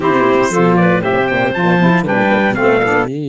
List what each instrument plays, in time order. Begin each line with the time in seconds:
0.00 cello C4, saxophone E4, clarinet G4, trumpet C5
0.50 cello F3, saxophone F4, clarinet A4
0.76 clarinet B4, trumpet D5
1.00 cello C3, saxophone G4, clarinet C5, trumpet E5
1.27 trumpet G5
1.53 cello F3, saxophone F4, trumpet A5
1.79 saxophone E4
2.04 cello G3, saxophone D4, clarinet B4, trumpet G5
2.54 cello A3, saxophone C4, clarinet A4, trumpet F5
2.82 cello B3, saxophone D4